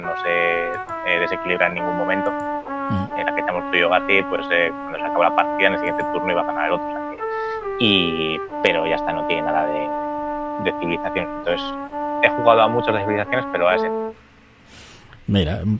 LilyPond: \new Staff \with { instrumentName = "trombone" } { \time 4/4 \tempo 4 = 136 fis'2 e'2 | d'2 cis'4 d'4 | cis'2.~ cis'16 d'8.~ | d'1~ |
d'16 a'4 g'2 d'8.~ | d'1~ | d'2 cis'4 d'4~ | d'2 cis'4 a4 | }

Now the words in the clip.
no se eh, desequilibra en ningún momento. En la que estamos tú y yo, García, pues cuando se acaba la partida, en el siguiente turno iba a ganar el otro. y, pero ya está, no tiene nada de, de civilizaciones. Entonces, he jugado a muchas de civilizaciones, pero a ese no. Mira,